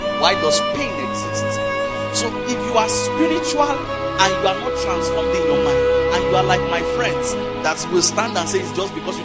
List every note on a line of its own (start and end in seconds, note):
0.00 0.77 D5
0.77 2.30 C#5
2.31 3.85 B4
3.86 4.63 C#5
4.63 7.69 B4